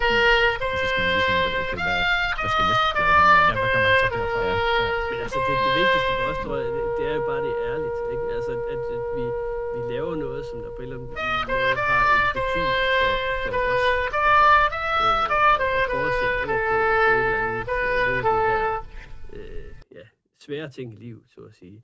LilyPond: \new Staff \with { instrumentName = "oboe" } { \time 4/4 \tempo 4 = 102 ais'4 c''2 f''4 | dis''4 d''4 c''4 ais'4~ | ais'4 c''2 ais'4~ | ais'1~ |
ais'2. dis''8 c''8 | d''4 c''2 b'4 | d''4 e''4 d''8 c''8 b'4 | a'2 b'4 a'4 | }